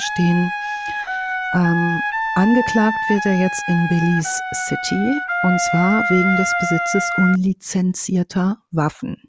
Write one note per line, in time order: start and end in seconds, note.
0.00 1.05 G#5
1.06 1.58 F#5
1.62 2.11 G#5
2.11 3.16 A5
3.16 4.21 G#5
4.23 5.28 F#5
5.28 7.35 F5